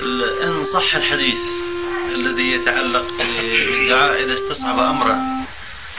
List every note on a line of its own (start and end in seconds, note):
0.00 0.91 G4
0.92 3.63 F4
3.63 4.54 G4
4.57 5.45 C4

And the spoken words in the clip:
إن صح الحديث الذي يتعلق بالدعاء إذا استصعب أمرا.